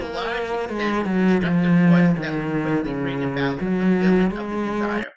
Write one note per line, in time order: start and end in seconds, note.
0.00 0.69 A#3
0.69 1.05 G#3
1.05 1.41 F#3
1.43 2.16 F3
2.17 2.85 D#3
2.85 3.57 C#3
3.60 4.30 F#3
4.30 5.03 G#3